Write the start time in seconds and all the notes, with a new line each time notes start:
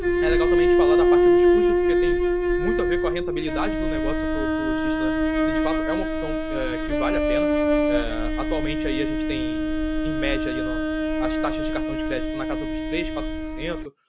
0.00 F4
3.46 D#4
6.89 D4
8.08 D#4